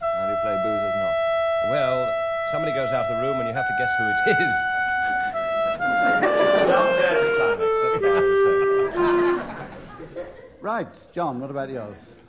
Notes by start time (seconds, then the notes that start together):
0.00 E5
3.53 F#5
5.32 E5
5.78 F5
6.21 D5
6.67 C5
7.11 A#4
7.57 A4
8.00 G4
8.93 F4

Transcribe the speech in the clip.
How do you play Boozer's Knock? Well, somebody goes out of the room and you have to guess who it is. Start the anticlimax. That's what I always say. Right, John, what about yours?